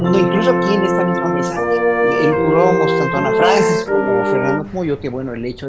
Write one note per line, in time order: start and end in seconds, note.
0.00 1.54 F3
0.00 1.56 C4
0.00 2.32 F4
0.00 1.55 A4
1.55 2.33 A#3
1.55 3.09 A#3
1.55 2.32 D5
2.32 3.12 E3
2.32 3.08 G4
2.32 3.85 C5
3.08 3.86 F#3
3.08 3.86 A3
3.08 3.85 A4
3.86 4.63 G3
3.86 4.63 D4
3.86 4.63 G4
3.86 4.63 A#4